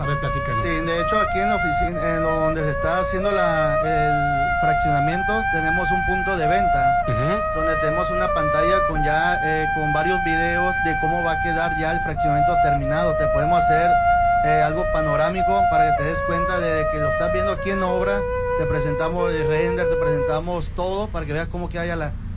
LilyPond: \new Staff \with { instrumentName = "flute" } { \time 4/4 \tempo 4 = 94 cis''4. dis''8 f''4 dis''4 | cis''4 dis''4 f''2 | g''2 f''4 dis''4~ | dis''4 d''4 g''2~ |
g''2. f''4 | dis''4 f''2 dis''4 | f''4 cis''4 dis''4. cis''8 | b'2 ais'4 b'4 | }